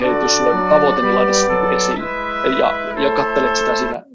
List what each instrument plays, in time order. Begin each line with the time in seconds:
0.00 bassoon D3, trombone D4, trumpet F#4, oboe D5
0.51 bassoon F#3
0.99 bassoon G3, trombone B3, trumpet G4
1.48 bassoon F#3, trumpet A4
1.94 bassoon G#3, trombone E4, trumpet B4, oboe E5
2.96 bassoon A3, trumpet A4, oboe C5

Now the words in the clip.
hei, jos sulla on joku tavoite, niin laita se niin kuin esille. Ja, ja kattelet sitä siinä